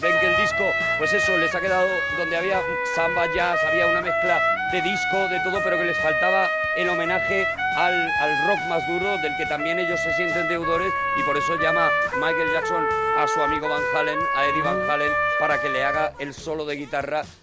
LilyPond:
\new Staff \with { instrumentName = "trumpet" } { \time 4/4 \tempo 4 = 119 dis''4 e''4 dis''4 cis''4~ | cis''4 b'2 dis''4 | e''4 fis''2 dis''4~ | dis''2 e''4 fis''4 |
gis''4 fis''2 e''4~ | e''4 cis''2 d''4 | b'4 a'2 b'4 | cis''4 d''2. | }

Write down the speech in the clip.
ven que el disco, pues eso, les ha quedado donde había samba, jazz, había una mezcla de disco, de todo, pero que les faltaba el homenaje al, al rock más duro, del que también ellos se sienten deudores, y por eso llama Michael Jackson a su amigo Van Halen, a Eddie Van Halen, para que le haga el solo de guitarra